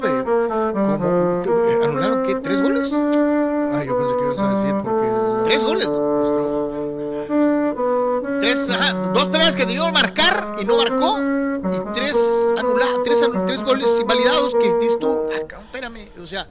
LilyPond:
\new Staff \with { instrumentName = "bassoon" } { \time 4/4 \tempo 4 = 124 c'8 ais8 a8 g8 f4 ais4 | c'4 cis'4 d'2 | b4 g4 a2 | d2. d'4 |
b4 cis'4 fis2~ | fis4 gis4 ais8 c'8 cis'4 | fis8 gis8 ais4 b4 ais8 fis8 | gis8 ais8 b4 ais4 dis4 | }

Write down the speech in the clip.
De, de- como te- eh, anularon qué, tres goles, Ay, yo pensé que ibas a decir porque la- tres goles, ¿no? nuestro Tres, dos peleas que debió marcar y no marcó y tres anula, tres, tres goles invalidados que dices tú, ah, cabrón, espérame, o sea,